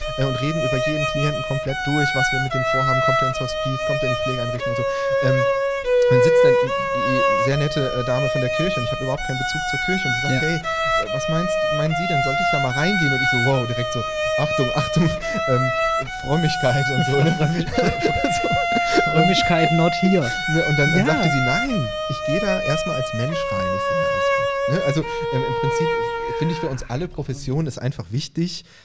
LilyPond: \new Staff \with { instrumentName = "violin" } { \time 4/4 \tempo 4 = 72 dis''2 fis''4 e''4 | dis''4. cis''4. b'4 | cis''4 dis''2 fis''4~ | fis''8. e''8 dis''4 f''4 fis''8.~ |
fis''16 dis''2 e''4 fis''8.~ | fis''4~ fis''16 f''2~ f''8.~ | f''16 fis''4 f''8. dis''2 | cis''2 ais'2 | }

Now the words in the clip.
äh, und reden über jeden Klienten komplett durch, was wir mit dem vorhaben, kommt er ins Hospiz, kommt er in die Pflegeeinrichtung und so. Ähm, dann sitzt dann die sehr nette äh, Dame von der Kirche und ich habe überhaupt keinen Bezug zur Kirche und sie sagt, Ja. hey, was meinst, meinen Sie denn, sollte ich da mal reingehen? Und ich so, wow, direkt so, Achtung, Achtung, ähm, Frömmigkeit und so. Ne? so. Frömmigkeit not here. Ne, und dann, dann Ja. sagte sie, nein, ich gehe da erstmal als Mensch rein. Ich so, ja, alles gut. Ne? Also ähm, im Prinzip äh, finde ich für uns alle Professionen ist einfach wichtig,